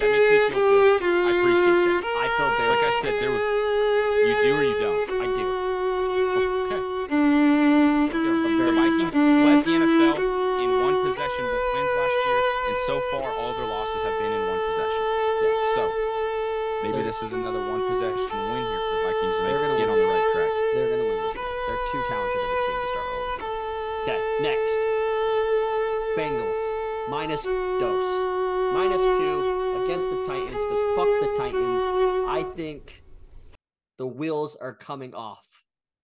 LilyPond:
\new Staff \with { instrumentName = "violin" } { \time 4/4 \tempo 4 = 59 gis'8 g'8 f'4 ais'4 gis'4~ | gis'4 fis'2 d'4 | e'4 d'8 e'8 fis'4 b'4~ | b'4 a'2.~ |
a'4 fis'4 a'2~ | a'4 b'2 a'4~ | a'2. fis'4~ | fis'2 gis'4 fis'4 | }